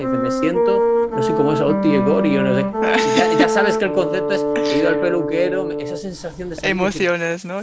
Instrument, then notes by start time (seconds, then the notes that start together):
bassoon
0.00 C4
0.53 A#3
1.10 A3
1.66 G3
2.72 A3
3.82 D3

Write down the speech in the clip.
Y dices, me siento no sé cómo es, Oti Gori, o no sé. Ya, ya, sabes que el concepto es, he ido al peluquero, esa sensación de... Emociones, ¿no?